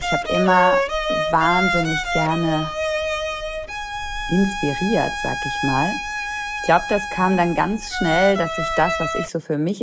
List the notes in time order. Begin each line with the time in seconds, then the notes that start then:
0.01 F5
0.25 D#5
0.46 C#5
0.88 D#5
1.40 F5
1.84 F#5
2.04 F5
2.29 D#5
3.67 G#5
7.90 F#5
8.34 E5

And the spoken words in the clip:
Ich habe immer wahnsinnig gerne inspiriert, sag ich mal. Ich glaube, das kam dann ganz schnell, dass ich das, was ich so für mich